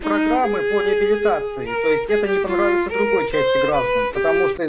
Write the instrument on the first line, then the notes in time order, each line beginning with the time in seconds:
violin
0.02 D#4
0.42 G#4
1.65 A#4
2.09 G#4
2.26 G4
2.48 F4
2.89 A#4
3.32 C5
3.71 B4
4.14 G4